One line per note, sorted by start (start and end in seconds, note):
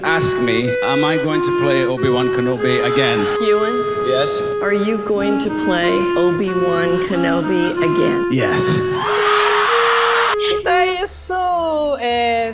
0.00 0.62 F#4
0.62 1.27 B4
1.29 1.93 F4
1.93 2.56 F#4
2.56 5.14 G#4
5.14 5.45 C#4
5.45 5.78 D#4
5.79 6.43 F4
6.43 7.08 F#4
7.09 7.40 C#4
7.40 7.72 D#4
7.73 8.35 F4
8.35 9.00 F#4
9.02 9.67 G#4
9.67 10.29 A#4
10.29 10.61 G#4
10.62 10.95 F#4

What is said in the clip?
ask me, am I going to play Obi-Wan Kenobi again? Ewan, Yes. are you going to play Obi-Wan Kenobi again? Yes. Então é isso. É,